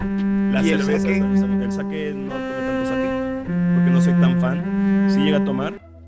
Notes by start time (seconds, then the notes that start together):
0.00 G3
2.29 C4
3.47 F3
4.62 G3